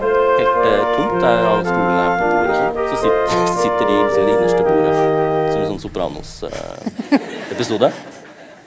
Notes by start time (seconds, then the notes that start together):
0.00 A3 F4 C5
0.53 A#3 D5
0.80 A#4
1.11 F3 C5
1.63 C4 A4 F5
2.16 A#3 D4 F4
2.44 D#4 G4
2.73 G4 A#4 D#5
3.01 A3 F4 C5
3.27 F3 A4
3.54 A#3 A#4 D5
3.82 G#3
4.10 G3 A#3
4.38 F3 G#4
4.63 D#3 G4 D#5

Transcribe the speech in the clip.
helt eh, tomt. Der alle stolene er på bordet og sånn. Så sitter, så sitter de liksom i det innerste bordet. Som en sånn Sopranos-episode.